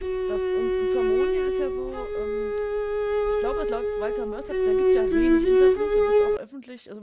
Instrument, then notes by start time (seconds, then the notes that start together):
viola
0.01 F#4
1.93 G#4
4.50 F#4
5.11 E4
5.43 F#4
5.75 G#4